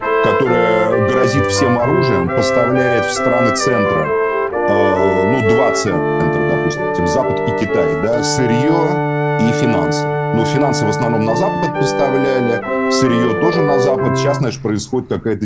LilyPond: <<
  \new Staff \with { instrumentName = "trumpet" } { \time 4/4 \tempo 4 = 133 c''4 f''4 d''2 | c''4 e''4 g''4 e''4 | d''4 c''4 d''4 e''4~ | e''4 d''2. |
e''2 fis''2~ | fis''1~ | fis''4 a''4 g''2 | e''4 d''2 c''4 | }
  \new Staff \with { instrumentName = "horn" } { \time 4/4 a'8 b'8 c''2 b'4 | g'4 c''4 d''4 c''4 | b'4 a'8 g'8 f'4 ais'4 | a'8 g'8 f'2 a'4 |
ais'4 a'2.~ | a'1~ | a'2 b'2 | g'4 a'4 g'2 | }
  \new Staff \with { instrumentName = "trombone" } { \time 4/4 e'4 a'4 g'4. f'8 | e'4 g'2.~ | g'8 f'8 e'4 d'2 | cis'4 a2 d'4~ |
d'4 cis'4 d'2~ | d'1~ | d'1 | c'4. b16 a16 b4 e'4 | }
  \new Staff \with { instrumentName = "tuba" } { \time 4/4 a4 f4 g4 g,4 | c4 c'4 b4 c'4 | g4 a4 ais8 a8 g4 | a4 d2 fis4 |
g4 a4 d2~ | d1~ | d4 f4 g2 | c'4 f4 g4 c4 | }
>>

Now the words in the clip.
которая грозит всем оружием, поставляет в страны центра, э, ну, два центра, допустим, Запад и Китай, да, сырье и финансы. Ну, финансы в основном на Запад поставляли, сырье тоже на Запад. Сейчас, знаешь, происходит какая-то